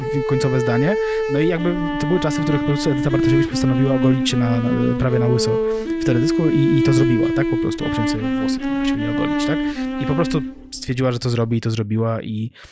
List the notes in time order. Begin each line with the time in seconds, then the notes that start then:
0.00 A4
1.57 D4
3.09 E4
3.50 C4
4.29 B3
5.08 A3
5.85 E4
7.79 D4
8.19 C4
8.60 C#4
8.97 D4
9.74 C4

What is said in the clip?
końcowe zdanie, no i jakby to były czasy, w których po prostu Edyta Bartosiewicz postanowiła ogolić się na, na prawie na łyso w teledysku i, i to zrobiła, tak, po prostu obciąć sobie włosy, tam właściwie nie ogolić, tak, i po prostu stwierdziła, że to zrobi i to zrobiła i